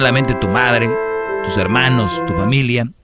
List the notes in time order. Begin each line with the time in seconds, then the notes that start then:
0.00 C4 E4 G4 C5
0.41 B3
0.83 A3 A4
1.27 G3
1.68 F3 F4
2.11 E3 B4